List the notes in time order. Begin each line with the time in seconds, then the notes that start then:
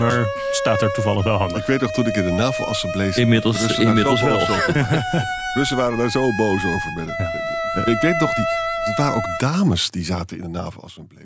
0.00 C#5
1.19 D#5
3.53 E5
4.70 F#5
5.90 G#5
7.07 E5